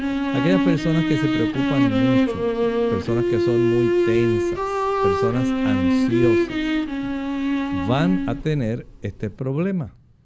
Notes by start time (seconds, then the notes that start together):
0.00 C#4
0.77 D#4
1.54 C#4
1.90 C4
2.26 A#3
3.07 F4
4.56 G4
5.33 C4
6.10 F4
6.48 D#4
6.87 C#4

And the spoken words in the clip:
Aquellas personas que se preocupan mucho, personas que son muy tensas, personas ansiosas, van a tener este problema.